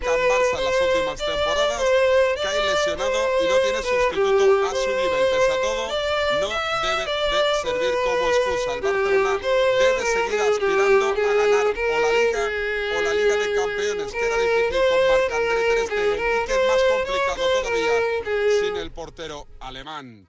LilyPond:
\new Staff \with { instrumentName = "violin" } { \time 4/4 \tempo 4 = 102 b'4 c''4 d''4 c''4 | d''4 c''4. b'8 g'4 | c''2 d''4 e''4 | d''4 b'2 g'4 |
c''4 ais'8 gis'8 g'4 gis'4 | ais'4 gis'2. | ais'4 c''4 ais'4 gis'8 ais'8 | c''4 cis''8 c''8 ais'4 gis'4 | }